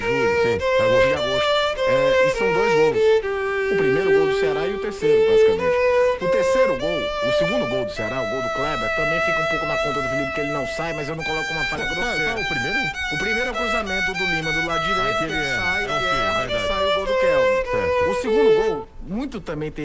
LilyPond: \new Staff \with { instrumentName = "violin" } { \time 4/4 \tempo 4 = 102 ais'4 c''4 d''4 c''4 | ais'4 a'8 g'2~ g'8~ | g'8 a'4 b'4 c''4 d''8~ | d''4. e''2~ e''8~ |
e''2. g''4 | fis''4 g''4 fis''4 e''8 fis''8 | g''8 fis''8 e''4 fis''4 e''4 | d''4 c''4 b'4 a'4 | }